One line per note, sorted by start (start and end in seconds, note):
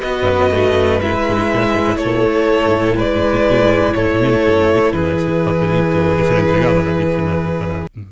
0.00 0.50 B3
0.00 1.00 F#4
0.00 1.97 B4
0.00 0.99 D#5
0.50 0.99 A3
1.01 1.96 G#3
1.01 7.87 E4
1.01 1.97 E5
1.96 2.94 A3
1.96 2.95 A4
1.96 2.95 C#5
2.95 3.93 G#3
2.95 3.94 B4
2.95 3.93 D5
3.93 4.92 A3
3.93 4.94 A4
3.93 4.92 C#5
4.92 7.87 E3
4.92 7.87 G#4
4.92 7.87 B4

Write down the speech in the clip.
tras la ley de memoria histórica, si acaso hubo al principio el reconocimiento como víctima, ese papelito que se le entregaba a las víctimas para